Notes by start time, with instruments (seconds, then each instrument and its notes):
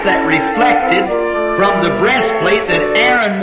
0.00 bassoon C#4, clarinet E4, oboe A4, flute A5
0.29 flute G5
0.53 bassoon D4, clarinet D4, flute F5
0.80 bassoon C4, clarinet E4
1.05 bassoon A#3, clarinet F4, oboe D5, flute D5
1.32 bassoon A3
1.59 bassoon G3, clarinet A#4, flute E5
2.14 bassoon A3, clarinet A4, oboe C#5
2.39 clarinet G4
2.63 bassoon D3, clarinet F#4, oboe A4, flute D5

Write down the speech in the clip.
that reflected from the breastplate that Aaron